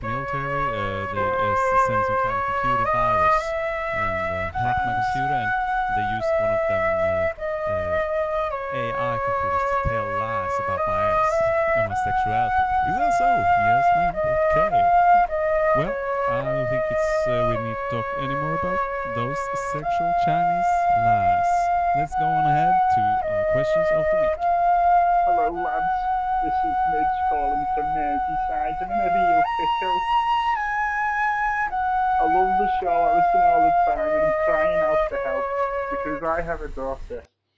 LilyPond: \new Staff \with { instrumentName = "flute" } { \time 4/4 \tempo 4 = 53 cis''4 c''4 cis''8 dis''8 e''4 | fis''4. e''4 dis''4 cis''8~ | cis''4. dis''8 e''8 fis''4 f''8~ | f''8 dis''8 f''8 dis''8 cis''8 dis''4 cis''8~ |
cis''4. f''2 fis''8~ | fis''8 dis''4 f''4 fis''4.~ | fis''4. f''8 ais''4 gis''4 | fis''4 f''4 dis''4 cis''4 | }